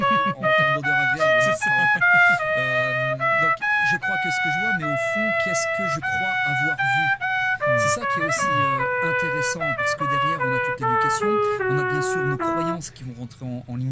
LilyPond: \new Staff \with { instrumentName = "trumpet" } { \time 4/4 \tempo 4 = 150 cis''4 dis''4 fis''4 dis''4 | gis''4 f''4 dis''2 | e''4 gis''4 fis''2 | e''2. fis''4~ |
fis''4 g''4 fis''4 d''4 | cis''8 d''16 e''16 cis''4 b'2 | e''8 d''8 cis''4 b'4 a'4 | gis'4 fis'2 e'4 | }